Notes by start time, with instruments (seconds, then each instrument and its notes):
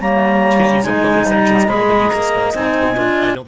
0.00 cello G3, clarinet A#3 A#5, horn C#5
0.83 cello G#3, clarinet D#4 G#5, horn D#5
1.26 cello G3, clarinet A#5
1.67 cello G#3, clarinet G#4 B5
2.09 cello A#3, clarinet A#5
2.54 cello C4, clarinet D#4 G#5
2.95 cello D4, clarinet F4